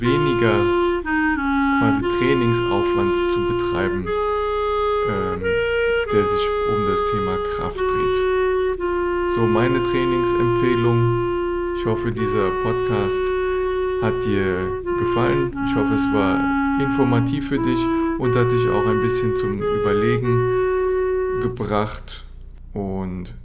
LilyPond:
\new Staff \with { instrumentName = "clarinet" } { \time 4/4 \tempo 4 = 89 f'4. dis'8 cis'4 f'4~ | f'2 gis'2 | ais'4 gis'2~ gis'8 fis'8~ | fis'4 f'2.~ |
f'2 fis'2~ | fis'2 f'4 cis'4~ | cis'2 e'4 fis'4~ | fis'4 gis'4 fis'2 | }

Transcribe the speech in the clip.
weniger quasi Trainingsaufwand zu betreiben, ähm, der sich um das Thema Kraft dreht. So meine Trainingsempfehlung. Ich hoffe, dieser Podcast hat dir gefallen. Ich hoffe, es war informativ für dich und hat dich auch ein bisschen zum Überlegen gebracht. Und